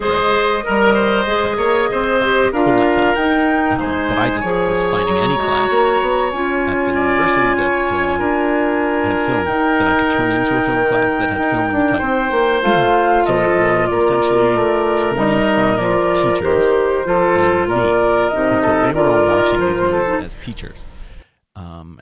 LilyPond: <<
  \new Staff \with { instrumentName = "flute" } { \time 4/4 \tempo 4 = 95 dis''1 | f''4 g''4 gis''2 | ais''2 gis''2~ | gis''2. g''4~ |
g''1 | f''4 dis''4 d''2 | dis''4 d''4 c''2 | d''4 dis''4 d''4 c''4 | }
  \new Staff \with { instrumentName = "oboe" } { \time 4/4 c''4 ais'8 c''4 cis''8 c''4 | ais'2 c''4 cis''4~ | cis''2. d''4 | cis''4 ais'2.~ |
ais'2. c''4~ | c''4 a'4 ais'2~ | ais'2. a'4 | ais'4. a'8 ais'4. a'8 | }
  \new Staff \with { instrumentName = "clarinet" } { \time 4/4 gis'4 ais'4 gis'4. g'8 | f'4 dis'2 gis'4~ | gis'8 fis'4. f'2~ | f'2. dis'4~ |
dis'1 | f'1 | dis'4 f'4 g'4 f'4~ | f'4 dis'4 f'4.~ f'16 dis'16 | }
  \new Staff \with { instrumentName = "bassoon" } { \time 4/4 gis4 g4 gis8 ais8 c'4 | d'4 dis'4 gis4 f4 | fis8 gis8 ais8 b8 cis'2~ | cis'4 d'2 dis'4~ |
dis'4 dis4 dis'8 d'8 c'8 ais8 | a4 f4 ais4 a4 | g4 f4 dis4 f4 | ais,4 c4 d8 dis8 f4 | }
>>